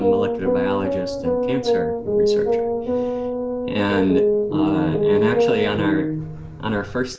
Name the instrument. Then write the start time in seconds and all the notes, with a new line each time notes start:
tuba
0.00 A#3
0.44 B3
0.82 C#4
1.24 B3
1.63 A#3
2.06 G#3
2.45 A#3
2.86 B3
3.90 A#3
4.08 G#3
4.50 D#3
4.92 G#3
5.32 A#3
5.74 D#3